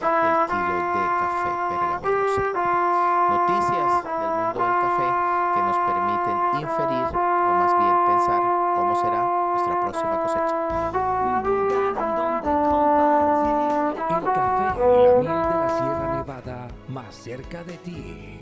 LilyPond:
\new Staff \with { instrumentName = "trombone" } { \time 4/4 \tempo 4 = 118 e'4 f'2. | g'4 f'2. | e'4 f'2.~ | f'4 e'4 f'2~ |
f'2.~ f'8 e'8~ | e'4. fis'4 g'4 e'8~ | e'8 d'2. e'8 | fis'4 b4 e'2 | }